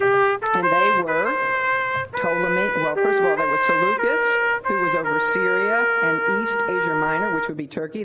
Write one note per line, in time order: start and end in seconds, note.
0.00 0.40 G4
0.42 0.62 A4
0.62 1.04 C5
1.07 1.25 B4
1.25 2.09 C5
2.13 2.95 B4
2.95 3.36 G4
3.36 3.98 C5
3.98 4.61 A#4
4.64 5.03 C5
5.03 7.54 A#4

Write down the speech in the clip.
and they were Ptolemy. Well, first of all, there was Seleucus, who was over Syria and East Asia Minor, which would be Turkey.